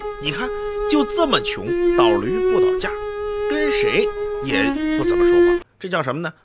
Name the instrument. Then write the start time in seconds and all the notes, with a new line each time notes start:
viola
0.00 G#4
1.66 F4
2.24 F#4
2.82 G#4
4.49 C#4
4.75 D#4
5.03 F4